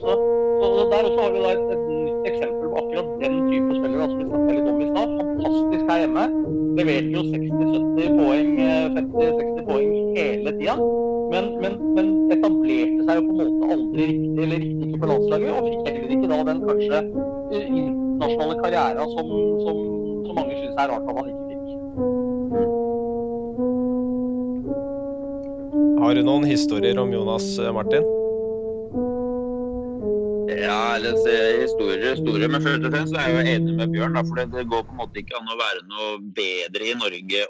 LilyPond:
\new Staff \with { instrumentName = "tuba" } { \time 4/4 \tempo 4 = 56 ais2. c'4 | d'4 dis'4 dis4 dis'8 d'8 | c'8 ais8 gis4 ais4 dis'4~ | dis'4 dis4 gis8 ais8 c'8 gis8 |
cis'8 c'8 ais4 gis4 cis'4~ | cis'8 b8 ais4 b4 cis'4 | d'4 g4 a4 b4 | gis4 a4 dis4 e4 | }